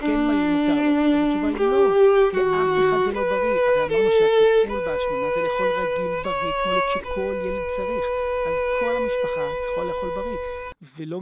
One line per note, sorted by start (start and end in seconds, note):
0.00 1.56 D4
1.57 2.33 G4
2.33 3.11 F#4
3.14 3.89 B4
3.89 4.66 A4
4.68 6.23 B4
6.23 7.01 C#5
7.04 10.72 B4